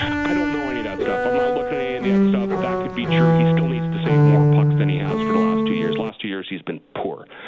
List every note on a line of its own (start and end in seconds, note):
0.00 0.99 D4
1.02 2.01 B3
2.01 2.51 G3
2.55 3.06 F#3
3.06 4.07 E3
4.07 5.08 D3
5.08 6.09 A3